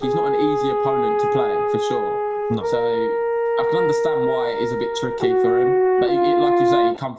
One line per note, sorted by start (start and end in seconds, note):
0.01 2.60 G#4
2.60 5.21 A#4
5.21 6.07 F#4
6.07 6.94 F4